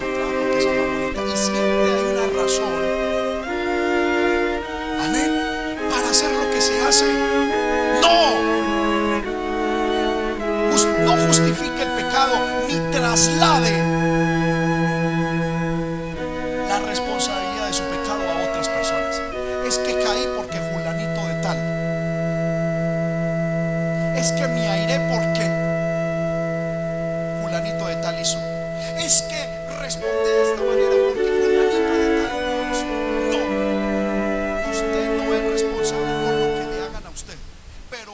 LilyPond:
<<
  \new Staff \with { instrumentName = "violin" } { \time 4/4 \tempo 4 = 52 c''4 d''4 dis''4 f''4 | fis''4 gis''2. | fis''4 e''4 fis''4 gis''4~ | gis''2 fis''4.~ fis''16 e''16~ |
e''8. dis''4 e''2~ e''16~ | e''1~ | e''2. fis''4~ | fis''4 e''2 fis''4 | }
  \new Staff \with { instrumentName = "violin" } { \time 4/4 g'4 b'4 c''4 ais'4~ | ais'4 gis'2 cis''4 | fis'4 gis'4 b'2~ | b'2~ b'8. cis''4~ cis''16~ |
cis''8. b'2.~ b'16~ | b'1~ | b'2 cis''8 b'8 a'4 | b'2 a'2 | }
  \new Staff \with { instrumentName = "viola" } { \time 4/4 dis'4 g'2 f'4 | dis'2 cis'8 dis'8 e'4 | dis'4 e'4. dis'8 e'4~ | e'2 dis'8. cis'4~ cis'16~ |
cis'8. fis'4 gis'2~ gis'16~ | gis'1~ | gis'2 a'8 g'8 fis'8 e'8 | d'2 cis'4 a4 | }
  \new Staff \with { instrumentName = "cello" } { \time 4/4 c'4 g4 c'4 d'4 | dis'4 c'4 cis'8 b8 a8 gis8 | a4 gis8 e8 b4 e4~ | e2 b4 ais4~ |
ais8. b4 e2~ e16~ | e1~ | e2 a4 d'8 cis'8 | b8 a8 g4 a4 d4 | }
>>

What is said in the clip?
otra? Porque esa es más bonita. Y siempre hay una razón, amén, para hacer lo que se hace. No. no justifique el pecado ni traslade la responsabilidad de su pecado a otras personas. Es que caí porque Julanito de tal es que me airé porque Julanito de tal hizo. Es que respondí de esta manera porque Julanita de tal me hizo. No, usted no es responsable por lo que le hagan a usted, pero